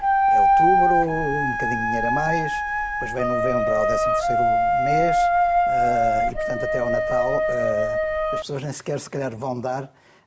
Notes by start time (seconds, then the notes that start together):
0.00 G5
1.06 G#5
3.17 D#5
4.20 F5
6.33 D#5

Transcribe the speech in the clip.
é outubro, um bocadinho de dinheiro a mais, depois vem novembro ao 13 mês, uh, e portanto até ao Natal uh, as pessoas nem sequer se calhar vão dar,